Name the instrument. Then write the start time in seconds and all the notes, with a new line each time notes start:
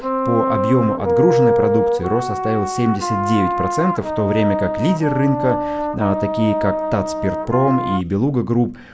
trombone
0.00 C4
1.03 A#3
2.02 F#4
3.00 F4
4.00 D#4
5.00 D4
5.97 D#4
7.50 F4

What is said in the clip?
По объему отгруженной продукции рост составил 79%, в то время как лидер рынка, а, такие как Татспиртпром и Beluga Group,